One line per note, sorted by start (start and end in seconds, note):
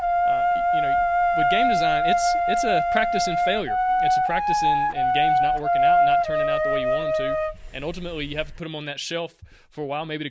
0.00 3.63 F5
3.63 4.26 F#5
4.26 4.92 G#5
4.93 5.59 F#5
5.62 6.23 F5
6.23 7.55 D#5